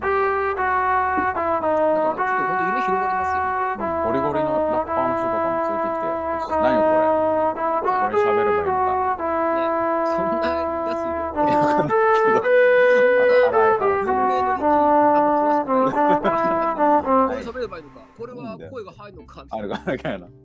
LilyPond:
\new Staff \with { instrumentName = "trombone" } { \time 4/4 \tempo 4 = 111 g'4 fis'4. e'8 dis'4 | fis'2. e'4 | dis'4 e'2. | dis'2 e'8 fis'8 gis'4 |
fis'4 e'2.~ | e'4 d'4 a'4 b'4~ | b'4 a'8 g'8 fis'4 d'4~ | d'4 c'8 d'8 e'4 d'8 c'8 | }